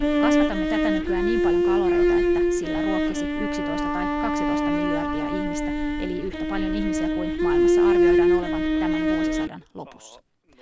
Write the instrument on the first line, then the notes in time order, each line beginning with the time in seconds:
viola
0.00 D4
0.51 D#4
1.05 F4
2.63 D#4
3.13 D4
6.33 D#4
7.38 F4
8.42 D#4